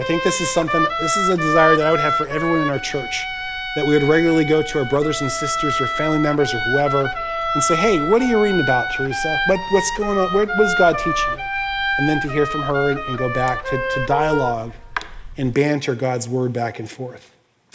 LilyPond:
\new Staff \with { instrumentName = "oboe" } { \time 4/4 \tempo 4 = 132 c''4. d''8 e''4 d''4 | e''4 cis''4 fis''2~ | fis''2. e''4~ | e''2 fis''4 e''8 fis''16 e''16~ |
e''2 fis''2 | g''4 ais''4 dis''4 f''4 | d''4 g''2 dis''4 | f''8 dis''8 d''4 c''4 ais'4 | }